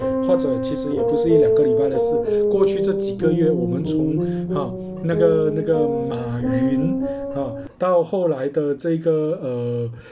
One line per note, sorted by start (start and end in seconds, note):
0.00 0.96 C4
0.96 1.28 A#3
1.28 1.91 A3
1.93 2.25 A#3
2.25 2.54 G#3
2.54 3.18 G3
3.20 3.84 F3
3.85 4.15 D#3
4.15 4.47 F3
4.48 5.11 F#3
5.11 5.72 G#3
5.72 6.35 A#3
6.43 7.00 C4
7.00 7.64 C#4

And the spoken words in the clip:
或者其实也不是一两个礼拜的事，过去这几个月，我们从哈那个那个马云啊，到后来的这个呃